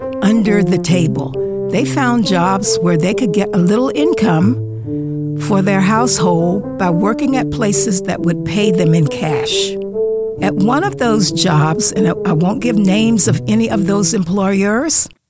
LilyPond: \new Staff \with { instrumentName = "tuba" } { \time 4/4 \tempo 4 = 136 c'4 f4 c4 g4 | c4 c'8 b8 a4 gis4~ | gis4 a4 a,4 d4~ | d4. g8 a8 b8 c'8 d'8~ |
d'8 d4 g4 e4 a8~ | a8 b8 a8 g4 a4 d8~ | d8 cis8 d8 e8 fis8 gis8 a8 gis8 | fis8 e8 dis8 cis8 b,4 e4 | }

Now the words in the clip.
under the table. They found jobs where they could get a little income for their household by working at places that would pay them in cash. At one of those jobs, and I won't give names of any of those employers,